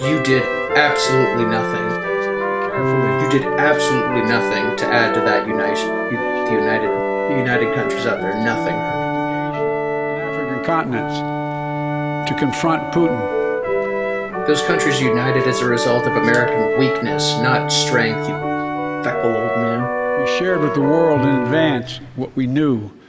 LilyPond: <<
  \new Staff \with { instrumentName = "trumpet" } { \time 4/4 \tempo 4 = 88 e''4 f''8 e''8 d''2 | c''4 d''4 b'4 a'4 | d''2 e''2 | fis''2 e''2 |
fis''1 | e''4 d''4 cis''4 d''4 | e''4 fis''2. | e''4 d''4 cis''8 b'4. | }
  \new Staff \with { instrumentName = "horn" } { \time 4/4 c''2. b'4 | g'4 a'4 g'8. fis'16 e'4 | d'8 e'8 fis'4 b'4 a'4~ | a'1~ |
a'2. b'4~ | b'4 a'2.~ | a'2.~ a'8 b'8 | cis''4 b'4 ais'4 fis'4 | }
  \new Staff \with { instrumentName = "trombone" } { \time 4/4 g'4 a'2 g'8 f'8 | e'4 d'2 cis'8 b8 | a4 d'2 cis'4 | d'2. cis'4 |
d'1 | e'4 fis'4 e'4 d'4~ | d'8 cis'8 d'4. e'8 fis'4~ | fis'2 e'8 d'4. | }
  \new Staff \with { instrumentName = "tuba" } { \time 4/4 c'8 b8 a8 g8 f4 g4 | c4 fis4 g2 | fis4 b8 a8 g4 a8 g8 | fis8 e8 d4 a2 |
d2 d'8 cis'8 b8 a8 | g4 fis8 g8 a8 g8 fis8 d8 | a4 d2 d'4 | ais4 b4 fis4 b,4 | }
>>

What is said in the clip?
You did absolutely nothing. Carefully. You did absolutely nothing to add to that unite, the United United countries out there. Nothing. America to the Asian and African continents to confront Putin. Those countries united as a result of American weakness, not strength. You feckle old man. We shared with the world in advance what we knew